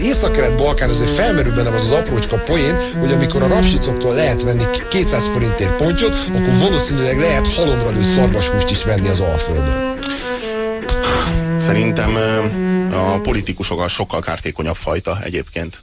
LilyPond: \new Staff \with { instrumentName = "cello" } { \time 4/4 \tempo 4 = 144 a2 d4 d'8 cis'8 | b8 a8 gis8 ais8 b4 e4 | fis4 b,2 b8 ais8 | gis4 ais8 b8 cis'4 fis4 |
b8 ais8 gis4 ais4 fis4 | b4 ais8 gis8 ais4 c'4 | cis'8 b8 a4 b4 e4~ | e4 a4 fis4 gis4 | }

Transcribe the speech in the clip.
Észak-Kelet-Balkán azért felmerül bennem az az aprócska poén, hogy amikor a rapsicoktól lehet venni 200 forint forintért pontyot, akkor valószínűleg lehet halomra lőtt szarvashúst is venni az Alföldön. Szerintem a politikusok a sokkal kártékonyabb fajta egyébként.